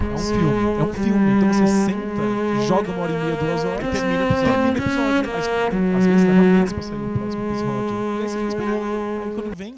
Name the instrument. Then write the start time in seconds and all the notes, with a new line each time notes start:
cello
0.00 G#3
0.97 G3
1.90 G#3
2.85 A#3
3.81 C4
4.77 C#4
5.24 A#3
5.71 F#3
6.67 G#3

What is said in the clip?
máximo. um filme. É um filme. Então você senta, joga uma hora e meia, duas horas. E termina o episódio. Termina o episódio. Aí, você- às vezes, leva meses pra sair o próximo episódio. E aí você fica esperando. Aí quando vem,